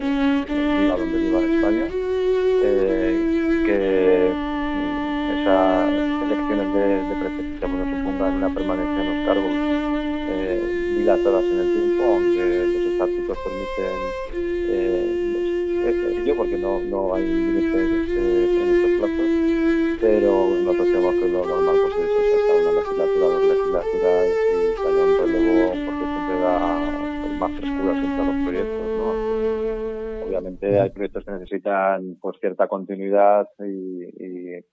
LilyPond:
\new Staff \with { instrumentName = "viola" } { \time 4/4 \tempo 4 = 63 cis'8 d'8 e'4 fis'4 e'4 | d'1 | cis'4 d'2 f'4~ | f'2 c''4 f'4~ |
f'2 e'4 f'4 | e'4 f'4. g'8 gis'4 | g'4 a'4 g'8 e'8 d'4~ | d'4 cis'4 a2 | }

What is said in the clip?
viva donde viva en España, que Mm, esas elecciones de, de presidencia pues, supongan una permanencia en los cargos eh, dilatadas en el tiempo, aunque los estatutos permiten eh, eh, ello, porque no, no hay un límite en, este, en estos plazos. Pero nosotros creemos que lo normal pues es eso, estar una legislatura, dos legislaturas y que haya un relevo, porque siempre da más frescura siempre a los proyectos, ¿no? Aunque Obviamente hay proyectos que necesitan pues cierta continuidad y,